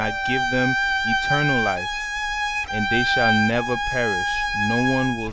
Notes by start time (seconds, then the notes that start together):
0.00 G5
1.76 G#5
2.67 G5
3.52 G#5